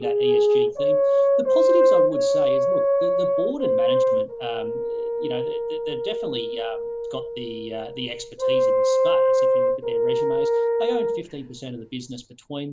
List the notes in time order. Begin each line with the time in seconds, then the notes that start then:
0.00 G#4
0.75 C#5
1.44 C5
2.11 C#5
3.58 C5
4.28 A#4
8.38 C5
9.82 A#4